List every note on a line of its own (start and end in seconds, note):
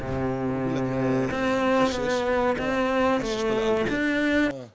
0.00 1.29 C3
1.30 1.91 C4
1.91 2.55 B3
2.58 3.21 C4
3.21 3.85 A3
3.89 4.51 D4